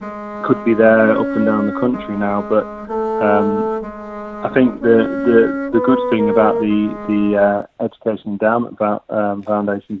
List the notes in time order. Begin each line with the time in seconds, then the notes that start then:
0.00 G#3
0.94 C#4
1.92 G#3
2.87 A3
3.81 G#3
4.80 C#4
5.71 B3
6.16 A#3
6.68 G#3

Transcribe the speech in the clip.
could be there up and down the country now. But um, I think the, the the good thing about the the uh, Education Endowment um, Foundation